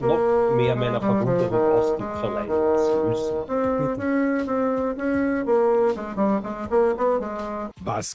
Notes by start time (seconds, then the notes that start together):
0.01 A#3
0.75 G#3
1.00 G3
1.24 F3
1.49 D#3
1.98 G#3
2.47 D#3
3.47 C4
3.97 C#4
4.46 C4
4.96 C#4
5.45 A#3
5.95 G#3
6.15 G3
6.43 G#3
6.70 A#3
6.97 B3
7.19 G#3